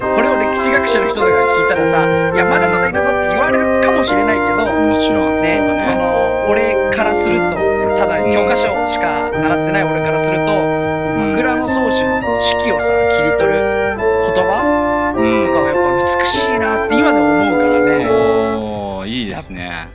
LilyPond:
<<
  \new Staff \with { instrumentName = "trumpet" } { \time 4/4 \tempo 4 = 103 c''2 f''4 g''4 | f''4 g''4 dis''4 f''4 | g''1 | f''4 dis''8 f''2~ f''8 |
g''1 | a''4 ais''4 f''4 g''4 | a''2 ais''16 b''16 ais''8 a''4~ | a''8 g''8 f''2 e''4 | }
  \new Staff \with { instrumentName = "horn" } { \time 4/4 g'2 c''2~ | c''4 d''4 c''4 ais'4~ | ais'2 c''2 | f'4 ais'4 c''4 ais'4~ |
ais'1 | c''4 d''2. | cis''4 d''4 c''2 | a'2 gis'4 a'4 | }
  \new Staff \with { instrumentName = "trombone" } { \time 4/4 dis'4 e'4 f'4 ais'4 | a'4 g'2 f'4 | dis'1 | d'4 dis'2 d'4 |
dis'1~ | dis'4 f'4 ais'2 | e'4 f'4 g'4 f'4 | e'4 d'4 b4 cis'4 | }
  \new Staff \with { instrumentName = "tuba" } { \time 4/4 c'4. ais8 a4 e4 | f4 b4 c'4 d'4 | dis'4. d'8 c'8 ais8 gis8 g8 | gis8 f8 g4 gis4 ais4 |
dis2. dis'4 | c'4 ais2 g4 | a4 d'4 e'4 f'4 | cis'4 d'2 a4 | }
>>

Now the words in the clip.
これを歴史学者の人とかが聞いたらさいやまだまだいるぞって言われるかもしれないけど、もちろん、ねそうだね。の俺からすると、ね、ただ教科書しか習ってない俺からすると、うん枕草子のこの四季をさ切り取る言葉うんとかはやっぱ美しいなって今でも思うからね。おーいいですねやっ。